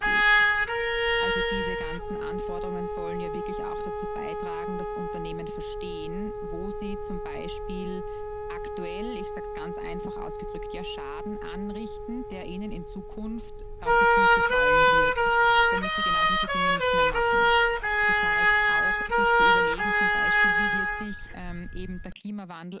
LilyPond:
\new Staff \with { instrumentName = "oboe" } { \time 4/4 \tempo 4 = 91 gis'4 ais'2 gis'4~ | gis'1~ | gis'1~ | gis'1~ |
gis'1~ | gis'4 ais'4 b'4 ais'4 | dis''4 cis''8 b'8 ais'4 gis'4~ | gis'4 ais'4 gis'2 | }